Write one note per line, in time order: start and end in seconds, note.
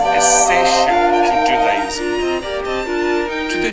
0.00 0.46 B3
0.00 0.88 G4
0.00 0.43 D5
0.00 0.46 G5
0.46 0.88 C4
0.46 0.88 C5
0.46 0.89 D#5
0.88 1.31 D4
0.88 1.32 F4
0.88 2.18 A#4
0.88 1.11 F5
1.12 1.21 G5
1.21 1.30 G#5
1.30 1.97 D#4
1.30 1.98 D#4
1.30 1.52 G5
1.55 1.75 D#5
1.75 2.62 A#5
1.97 2.19 D4
1.97 2.41 F4
2.18 2.43 C4
2.18 2.40 D#5
2.41 2.64 A#3
2.41 2.85 G4
2.41 2.63 D5
2.64 2.86 C4
2.64 2.85 D#5
2.64 3.29 A5
2.85 3.29 D4
2.85 3.26 F4
2.85 3.71 A#4
3.26 3.48 D#4
3.26 3.71 D#4
3.26 3.71 G5
3.50 3.71 F4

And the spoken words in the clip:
essential to Judaism. To the